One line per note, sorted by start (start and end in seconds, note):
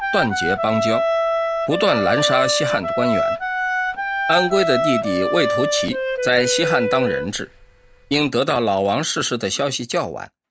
0.00 0.28 G5
0.29 0.57 F#5
0.57 1.68 E5
1.68 2.81 D5
2.82 3.38 E5
3.38 3.95 F#5
3.95 4.49 G5
4.49 5.03 E5
5.03 5.87 D5
5.90 6.17 C5
6.17 7.29 B4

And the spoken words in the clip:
断绝邦交，不断滥杀西汉官员。安归的弟弟魏屠齐在西汉当人质，因得到老王逝世的消息较晚，